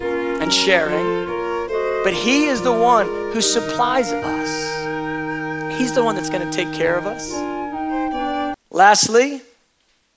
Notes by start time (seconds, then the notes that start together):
0.00 A#3 C#4 F4 A#4
0.41 F#3 A#4
0.84 F3 F4 A4 C5
1.26 A#3 A#4 C#5
1.67 A3 F#4 C5 D#5
2.09 A#3 F4 A#4 D5
2.55 F3
2.96 G#3
3.38 G3 D#4 D#5
3.62 D#3
3.77 A#3 F5
4.02 D4
4.21 D#3 D#4 G5
6.86 D#4
7.27 D4 F4 G#5
7.67 D#4 G5
7.89 C5
8.11 B3 D4 D5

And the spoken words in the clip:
and sharing, but He is the one who supplies us. He's the one that's going to take care of us. Lastly,